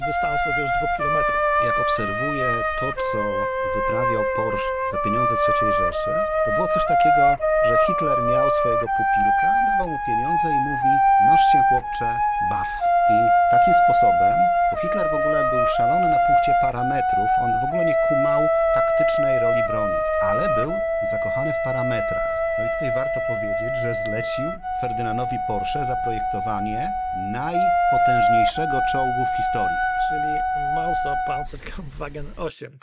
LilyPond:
\new Staff \with { instrumentName = "flute" } { \time 4/4 \tempo 4 = 61 f''4 d''4 dis''4 c''4~ | c''4 d''4 dis''4 f''8 dis''8 | d''4 g''4 gis''4 g''4 | gis''4 f''2 dis''4 |
f''4 fis''4 e''2 | dis''4 e''2.~ | e''4 fis''2. | f''4 fis''2. | }